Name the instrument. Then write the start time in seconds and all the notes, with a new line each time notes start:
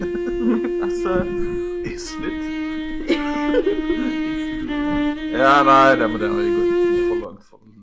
viola
0.00 F4
2.05 D#4
3.10 D4
3.63 D#4
4.67 D4
5.16 D#4
6.19 F4